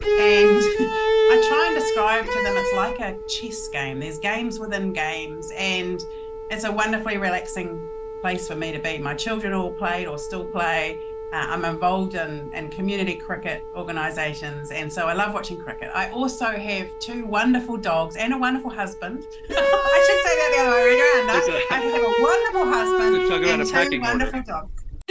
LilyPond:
\new Staff \with { instrumentName = "violin" } { \time 4/4 \tempo 4 = 80 gis'4 a'2 b'4 | a'1~ | a'1~ | a'1~ |
a'1~ | a'1~ | a'2 cis''4 b'4~ | b'4 ais'4 fis'2 | }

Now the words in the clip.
And I try and describe to them it's like a chess game. There's games within games, and it's a wonderfully relaxing place for me to be. My children all played or still play. Uh, I'm involved in, in community cricket organisations, and so I love watching cricket. I also have two wonderful dogs and a wonderful husband. I should say that the other way around. I, I have a wonderful husband and two wonderful order. dogs.